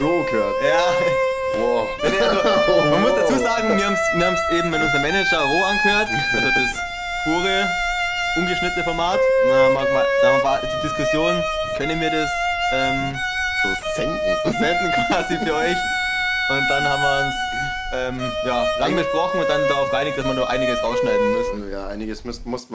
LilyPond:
\new Staff \with { instrumentName = "violin" } { \time 4/4 \tempo 4 = 89 c''2. d''4~ | d''4 e''2 f''8 g''8 | gis''4 g''4 f''2~ | f''4. c''4 cis''4 dis''8~ |
dis''4. f''2 fis''8~ | fis''8 dis''4 f''4 fis''4.~ | fis''2. dis''4 | cis''2 dis''4 b'4 | }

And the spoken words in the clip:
roh gehört. Ja, Wow. Also, man muss dazu sagen, wir haben es wir haben's eben mit unserem Manager roh angehört, also das pure, ungeschnittene Format. Und dann, haben wir, dann war die Diskussion, können wir das ähm, So senden. so senden quasi für euch? Und dann haben wir uns ähm, ja, lang besprochen und dann darauf geeinigt, dass wir nur einiges rausschneiden müssen. Ja, einiges müsst, mussten